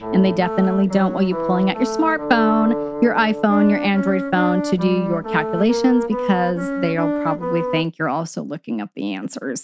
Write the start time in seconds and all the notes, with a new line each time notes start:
0.00 A2
0.40 A3
0.89 F#3
1.29 E3
1.73 A3
2.15 D3
3.48 D4
3.92 C#4
4.33 D4
4.77 G3
5.23 A3
5.67 A#3
6.09 B3
6.55 C#4
6.95 D4
7.39 B3